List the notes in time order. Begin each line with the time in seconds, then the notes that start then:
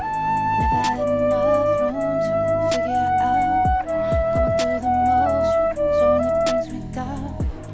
0.00 A5
0.96 D5
1.92 E5
2.87 F#5
3.85 E5
4.81 F#5
5.26 E5
5.75 D5
6.18 E5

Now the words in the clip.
Never had enough room to figure out. Going through the motions only brings me down.